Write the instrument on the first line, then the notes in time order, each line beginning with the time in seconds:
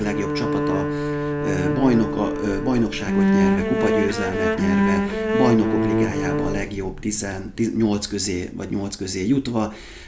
cello
0.00 D3
3.07 G3
3.58 A3
4.11 A#3
4.32 A3
4.59 G3
5.11 A3
5.59 A2
6.10 D3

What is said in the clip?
legjobb csapata, bajnok, bajnokságot nyerve, kupagyőzelmet nyerve, bajnokok ligájában a legjobb 18 közé vagy 8 közé jutva,